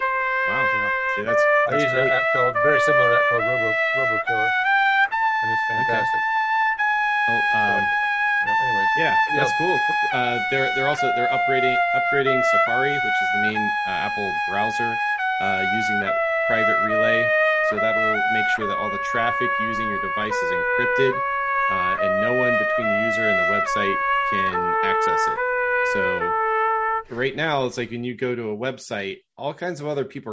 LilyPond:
\new Staff \with { instrumentName = "trumpet" } { \time 4/4 \tempo 4 = 71 c''4. d''8 e''4 d''4 | e''4 fis''8 g''8 a''2 | gis''2 a''4 gis''4 | fis''4 f''4. e''8 fis''4 |
gis''2 fis''4 e''4 | dis''4 e''8 fis''8 cis''2 | b'4 cis''4 dis''4 e''4 | cis''4 a'4 b'4 a'4 | }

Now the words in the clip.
Wow. Yeah. See, that's, I use great. an app called very similar to that called Robo Robo Killer, and it's fantastic. Oh, um, yeah. Anyways, Yeah, Yeah. that's cool. Uh, they're they're also they're upgrading upgrading Safari, which is the main uh, Apple browser, uh, using that private relay. So that will make sure that all the traffic using your device is encrypted, uh, and no one between the user and the website can access it. So right now, it's like when you go to a website, all kinds of other people